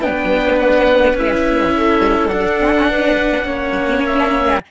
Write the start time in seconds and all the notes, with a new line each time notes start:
0.00 B3 D4 B4 G5
0.58 F#5
1.13 C#4 E4 E5
1.76 A4
2.28 D4 F#5
2.90 B4
3.44 A#3 C#4 C#5
4.06 E5